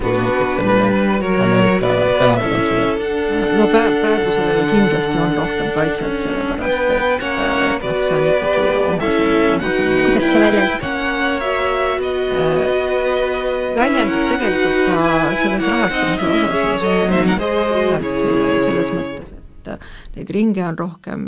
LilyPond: <<
  \new Staff \with { instrumentName = "violin" } { \time 4/4 \tempo 4 = 100 b'2 cis''4 d''4 | e''4 fis''2.~ | fis''2. g''4 | fis''4 d''2 e''4 |
fis''4 g''4 fis''4 e''4 | dis''2. e''8 fis''8~ | fis''4 gis''4 fis''4 e''4 | dis''8 e''16 fis''16 dis''4 cis''2 | }
  \new Staff \with { instrumentName = "violin" } { \time 4/4 fis'4 b'4 ais'4 b'4 | a'1~ | a'2. b'4 | cis''4 b'2 a'4 |
b'2 cis''2 | b'2.~ b'8 ais'8 | b'2 cis''8 dis''4 cis''8~ | cis''8 c''16 ais'16 c''4 gis'2 | }
  \new Staff \with { instrumentName = "viola" } { \time 4/4 d'2 fis'2 | e'4 d'2.~ | d'1 | cis'4 fis'4 g'4 e'4 |
fis'4 e'8 dis'16 e'16 cis'4 fis'4~ | fis'2. e'4 | fis'4 e'4. dis'8 e'8 gis'8 | a'8 dis'8 gis'8 fis'8 e'2 | }
  \new Staff \with { instrumentName = "cello" } { \time 4/4 b4 g4 fis4 b4 | cis'4 d'2 d4~ | d4 d'4 cis'4 b4 | ais4 b2 cis'4 |
dis'4 e'4 ais2 | b2. cis'4 | dis'4 e'4 ais8 c'8 cis'4 | fis4 gis4 cis2 | }
>>